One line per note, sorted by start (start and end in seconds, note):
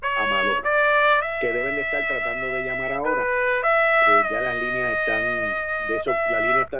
0.02 0.63 C#5
0.64 1.21 D5
1.21 3.03 E5
3.04 3.62 B4
3.62 4.23 E5
4.23 6.05 D#5
6.06 6.67 E5